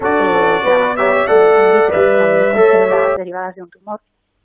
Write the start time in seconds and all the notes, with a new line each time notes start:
0.00 D4 F#4 A4 D5
0.32 C#4
0.62 B3 B4
0.96 G4 C#5 E5
1.27 A3 A4 D5 F#5
1.91 G3 B4 E5
2.54 A3 A4 C#5
2.89 G4